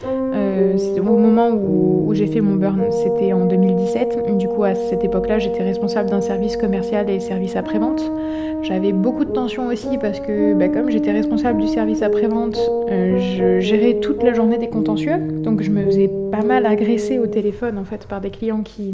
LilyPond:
\new Staff \with { instrumentName = "tuba" } { \time 4/4 \tempo 4 = 110 c'4 g4 ais4 dis4~ | dis4 ais2.~ | ais1~ | ais2 dis'2~ |
dis'4 gis4 cis'4 d'4~ | d'4 dis'4 gis4 ais4 | b8 ais8 gis4 ais4 dis4~ | dis4 g4 gis2 | }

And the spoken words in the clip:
Euh, au moment où, j'ai fait mon burn, c'était en 2017. Du coup, à cette époque-là, j'étais responsable d'un service commercial et service après-vente. J'avais beaucoup de tension aussi parce que, bah, comme j'étais responsable du service après-vente, euh, je gérais toute la journée des contentieux. Donc, je me faisais pas mal agresser au téléphone en fait par des clients qui